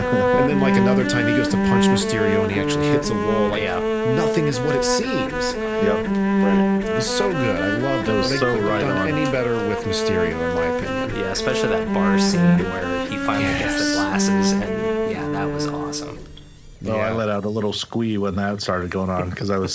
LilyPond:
\new Staff \with { instrumentName = "cello" } { \time 4/4 \tempo 4 = 119 b4 g4 d'4 g4 | a4 d4 gis4 a4~ | a4 b4 c'8 b8 a4 | g4. a8 b8 c'8 d'8 e'8 |
c'8 f'8 e'8 d'8 c'8 ais4 a8~ | a8 b4 c'8 ais8 a4 g8~ | g8 f8 ais8 c'8 cis'4 d'4 | g4 a4 d2 | }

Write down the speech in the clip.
and then like another time, he goes to punch Mysterio and he actually hits a wall. Like Yeah. nothing is what it seems. Yep. Right. It was so good. I loved it. That was they so couldn't right have done on. any better with Mysterio, in my opinion. Yeah, especially that bar scene where he finally gets the glasses, and yeah, that was awesome. Oh, I let out a little squee when that started going on because I was